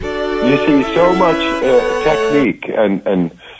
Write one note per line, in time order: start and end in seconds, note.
0.00 0.82 D4
0.00 0.80 F#4
0.00 1.22 A4
0.00 0.81 D5
0.81 1.62 C#4
0.81 1.65 E4
0.81 1.61 E5
1.22 1.64 B4
1.61 2.04 B3
1.61 2.45 A4
1.61 2.45 C#5
1.61 2.44 F#5
2.05 2.45 A3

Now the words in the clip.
You see so much uh, technique and and